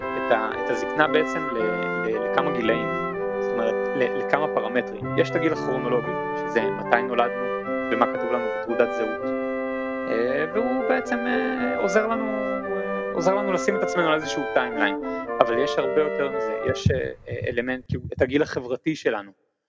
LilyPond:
<<
  \new Staff \with { instrumentName = "trumpet" } { \time 4/4 \tempo 4 = 114 c''4 d''4 e''4 f''4 | d''4 e''4 d''2~ | d''4. e''4 d''4.~ | d''8 b'8 c''8 d''4 e''4 fis''8~ |
fis''8 g''4 e''2 d''8 | e''8 f''8 g''4 f''4 e''4 | d''4 e''4 f''4 g''4 | f''8 e''8 d''4 e''2 | }
  \new Staff \with { instrumentName = "horn" } { \time 4/4 g'2. a'4 | g'1~ | g'2~ g'8 fis'4 a'8~ | a'8 g'4 b'4 c''4.~ |
c''8 d''4 c''2 d''8 | c''4 d''8 c''8 d''4 c''4 | b'4 c''2 a'4~ | a'4 d''2 cis''4 | }
  \new Staff \with { instrumentName = "trombone" } { \time 4/4 e'4 d'4 c'2 | b4 c'4 b2~ | b4. c'8 b8 a4 d'8~ | d'4. g'2 a'8~ |
a'8 g'2.~ g'8~ | g'1~ | g'2 c'8 d'8 e'4 | d'8 e'8 f'4 ais'4 a'8 g'8 | }
  \new Staff \with { instrumentName = "tuba" } { \time 4/4 c'4 b4 c'4 f4 | g8 f8 e8 f8 g2~ | g4. c4 d4 fis8~ | fis8 g2 c'4 b8 |
a8 b4 c'2 b8 | c'8 a8 b8 a8 b4 c'4 | g4 c'4 a4 cis'4 | d'8 c'8 ais8 a8 g4 a4 | }
>>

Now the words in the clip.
את, ה, את הזקנה בעצם ל, ל, לכמה גילאים, זאת אומרת ל, לכמה פרמטרים. יש את הגיל הכרונולוגי, שזה מתי נולדנו ומה כתוב לנו בתעודת זהות, אה, והוא בעצם אה, עוזר לנו, אה, עוזר לנו לשים את עצמנו על איזשהו timeline, אבל יש הרבה יותר מזה, יש אלמנט, את הגיל החברתי שלנו,